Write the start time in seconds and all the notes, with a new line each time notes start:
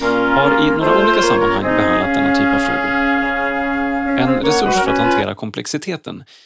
0.00 A#2 C#4 F4 A#4
0.41 A#3
0.79 A3 F4 C5
1.19 A#3 C#5
1.40 A#4
1.60 C4 D#4 G#4 D#5
2.00 C#4 F5
3.21 C#3
4.04 C#4
4.25 C4
4.42 A#3 C#5 F#5
4.63 G#3 F#4 B4
4.73 F#3 A#4
4.83 C#4 B4 G#5
5.01 F4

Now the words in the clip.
har i några olika sammanhang behandlat denna typ av frågor. En resurs för att hantera komplexiteten